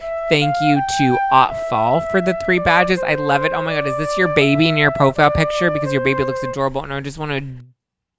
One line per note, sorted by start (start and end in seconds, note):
0.00 0.37 E5
0.40 0.74 F5
0.74 1.47 G5
1.48 2.56 E5
2.56 2.92 D5
2.95 3.67 C5
3.67 4.40 D5
4.40 5.13 E5
5.15 5.84 D5
5.84 6.58 C5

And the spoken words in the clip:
Thank you to Fall for the three badges. I love it. Oh my God, is this your baby in your profile picture? Because your baby looks adorable and I just want to